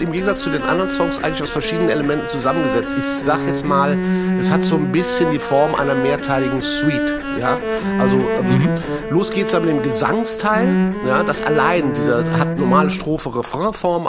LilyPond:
\new Staff \with { instrumentName = "cello" } { \time 4/4 \tempo 4 = 148 ais8 c'8 cis'8 c'8 cis'4 c'8 ais8 | a4 ais4 c'4 cis'4 | cis4 fis2.~ | fis16 b4 ais4 b4 cis'8.~ |
cis'16 d'4. cis'8 b8 a8 g8.~ | g16 a8 fis8 e8 d8 a4.~ a16~ | a2 fis4 gis4 | a4 d4 e4 fis4 | }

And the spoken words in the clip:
im Gegensatz zu den anderen Songs eigentlich aus verschiedenen Elementen zusammengesetzt. Ich sag jetzt mal, es hat so ein bisschen die Form einer mehrteiligen Suite. Ja, also ähm, mhm. los geht's dann mit dem Gesangsteil. Ja, das allein, dieser hat normale Strophe, Refrainform,